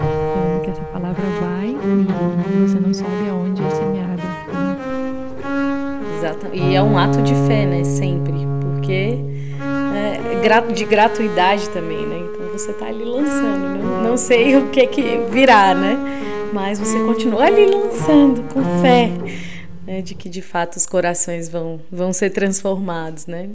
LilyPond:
\new Staff \with { instrumentName = "double bass" } { \time 4/4 \tempo 4 = 100 dis2 gis4 g8 f8 | g4 gis4 dis4 dis'8 cis'8 | c'4 cis'4 gis4 cis4~ | cis1 |
cis'4 ais4 gis2~ | gis2 cis'4 fis4 | gis4 ais8 c'8 cis'4 gis4 | a4 ais4 dis4 f4 | }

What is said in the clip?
Sabendo que essa palavra vai e você não sabe aonde é semeada, né? Exato. E é um ato de fé, né? Sempre. Porque é, de gratuidade também, né? Então você está ali lançando. Não, não sei o que que virá, né? Mas você continua ali lançando com fé. Né, de que de fato os corações vão, vão ser transformados, né?